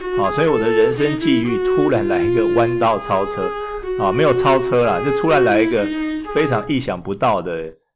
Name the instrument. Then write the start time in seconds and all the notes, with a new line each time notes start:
viola
0.00 F#4
0.24 G#4
0.47 A4
0.96 D#4
1.20 E4
1.46 F#4
1.91 F4
2.88 G#4
3.83 F#4
4.82 G#4
5.28 F#4
5.49 E4
5.75 D#4
6.24 G#4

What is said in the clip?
啊，所以我的人生际遇突然来一个弯道超车，啊，没有超车啦，就突然来一个非常意想不到的